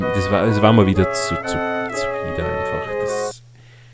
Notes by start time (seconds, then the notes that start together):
0.00 B3 F#4 B4 D#5
0.46 D#4 B4
0.93 C#4 G#4 C#5
1.00 E5
1.41 C4 A4 D#5 F#5
1.89 C#4 G#4 C#5 E5
2.12 D#5
2.38 F#3 A4
2.85 G#3 G#4 C5
3.08 F#4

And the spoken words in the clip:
das war, das war mal wieder zu, zu, zu wieder einfach. Das,